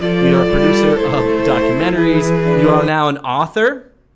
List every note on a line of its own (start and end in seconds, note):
0.00 0.48 F3
0.00 0.96 F4
0.00 1.94 A4
0.00 0.96 D5
0.50 0.96 G3
0.96 1.92 A3
0.96 2.42 E4
0.96 1.93 C5
1.92 2.88 E3
1.92 2.88 G#4
1.92 2.88 B4
2.44 2.88 D4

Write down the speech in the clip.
You are a producer of documentaries. You are now an author